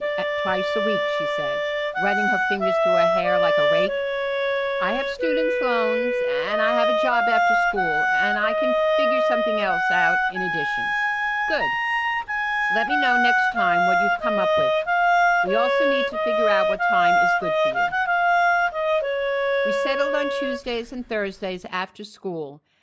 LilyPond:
\new Staff \with { instrumentName = "clarinet" } { \time 4/4 \tempo 4 = 93 d''2. fis''4 | e''4 d''4 cis''2 | b'2 dis''4 f''4 | fis''4 dis''2 fis''4 |
gis''2 ais''4 gis''4 | fis''4 f''4 dis''4 f''4 | cis''4 dis''4 f''4 dis''8 f''16 fis''16 | f''4 dis''8 cis''2~ cis''8 | }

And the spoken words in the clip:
at twice a week, she said, running her fingers through her hair like a rake. I have students' loans, and I have a job after school, and I can figure something else out in addition. Good. Let me know next time what you've come up with. We also need to figure out what time is good for you. We settled on Tuesdays and Thursdays after school,